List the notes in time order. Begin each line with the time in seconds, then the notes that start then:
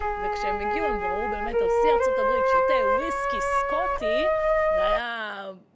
0.00 G#4
1.51 A#4
1.99 C5
2.98 C#5
4.00 D#5